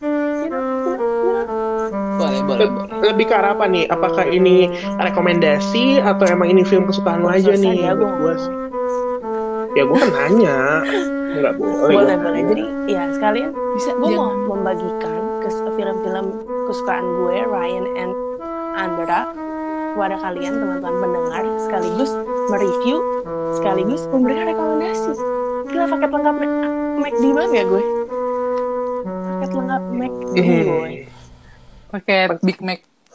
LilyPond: \new Staff \with { instrumentName = "bassoon" } { \time 4/4 \tempo 4 = 62 d'8 c'8 ais8 a8 g4 a4 | e8 f8 g2. | c'4 b8 a8 b4 cis'4 | d'4 cis'4 b4 a4~ |
a4 b2 e'4 | dis'4 cis'8 b8 a4 b4 | e4 a4 b8 cis'8 d'4 | ais4 b4 fis4 b,4 | }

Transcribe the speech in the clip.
You know, you know, you know. Boleh, boleh, boleh. lebih ke arah apa nih? Apakah ini rekomendasi atau emang ini film kesukaan lo aja nih? ya, Buat gue sih. Ya gue kan nanya. Enggak boleh. boleh boleh. nanya. Jadi ya sekalian Bisa gue mau membagikan ke film-film kesukaan gue Ryan and Andra kepada kalian teman-teman pendengar sekaligus mereview sekaligus memberikan rekomendasi. Gila paket lengkap Mac- McD banget gak gue? Paket lengkap McD Hmm. gue. Pakai Big Mac.